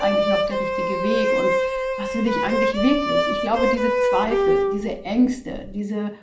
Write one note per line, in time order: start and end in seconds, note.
0.00 0.50 D5
0.50 2.25 C5
2.25 2.48 B4
2.48 2.73 C5
2.73 3.49 D5
3.54 3.76 C5
3.76 4.27 B4
4.29 4.79 G4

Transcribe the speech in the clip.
eigentlich noch der richtige Weg? Und was will ich eigentlich wirklich? Ich glaube, diese Zweifel, diese Ängste, diese